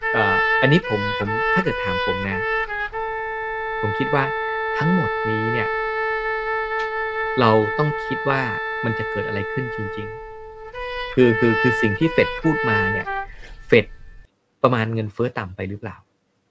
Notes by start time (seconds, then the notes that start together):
0.01 A4
0.82 B4
1.25 A4
1.65 B4
2.29 A4
2.67 G#4
2.92 A4
10.73 B4
11.18 A4
12.00 B4
12.42 A4
13.05 G4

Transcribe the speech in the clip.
อันนี้ผมผมถ้าเกิดถามผมนะผมคิดว่าทั้งหมดนี้เนี่ยเราต้องคิดว่ามันจะเกิดอะไรขึ้นจริงๆ คือคือคือสิ่งที่เฟดพูดมาเนี่ยเฟดประมาณเงินเฟ้อต่ำไปหรือเปล่า